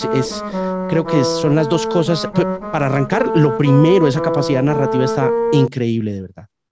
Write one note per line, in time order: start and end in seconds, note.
0.00 0.25 A3
0.30 0.51 G#3
0.51 1.03 F#3
1.03 1.55 E3
1.55 2.05 A3
2.05 2.30 G#3
2.33 2.59 F#3
2.60 3.09 G#3
3.09 3.61 A3
3.63 4.12 B3
4.12 4.64 E3
4.66 5.18 A3
5.18 5.68 A#3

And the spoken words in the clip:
Es, creo que son las dos cosas. Para arrancar, lo primero, esa capacidad narrativa está increíble, de verdad.